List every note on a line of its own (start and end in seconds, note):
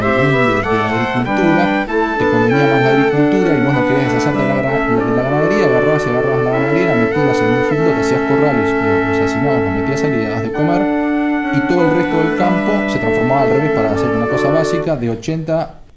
0.00 0.31 C4
0.00 0.63 G4
0.00 0.30 C5
0.00 0.62 E5
0.30 0.62 B3
0.30 0.61 E5
0.62 1.24 A3
0.62 1.26 A4
0.62 0.91 D5
0.62 1.24 F#5
0.91 1.22 C5
1.24 1.86 G3
1.24 1.86 D4
1.24 1.86 B4
1.24 1.86 G5
1.86 2.17 A3
1.86 2.15 E4
1.86 3.72 A4
1.86 2.49 A5
2.15 2.49 B3
2.15 2.46 D4
2.49 2.80 C#4
2.49 2.80 E4
2.49 3.10 G5
2.80 3.10 A3
2.80 3.11 C#4
3.10 3.40 D4
3.10 4.64 D4
3.10 4.34 F#5
3.40 3.71 C#4
3.71 4.02 B3
3.71 4.64 B4
4.03 4.32 A3
4.32 4.63 G3
4.32 4.96 E5
4.64 5.26 A3
4.64 5.25 C#4
4.64 11.76 A4
4.99 6.52 D5
5.25 6.49 D3
5.25 6.48 F#4
6.48 7.11 C#4
6.48 7.10 E4
6.48 7.11 E5
7.11 7.75 B3
7.11 7.72 D4
7.11 7.70 F#5
7.70 10.52 A3
7.70 10.51 C#4
7.70 10.48 E5
10.51 13.60 D4
10.51 11.41 D4
10.51 12.37 F#5
11.41 11.72 C#4
11.75 12.06 B3
11.75 12.99 B4
12.09 12.38 A3
12.37 12.99 G3
12.37 13.92 E5
13.00 14.23 A3
13.00 14.86 A4
13.63 14.24 C#4
13.95 14.87 D5
14.24 14.90 D3
14.24 14.86 F#4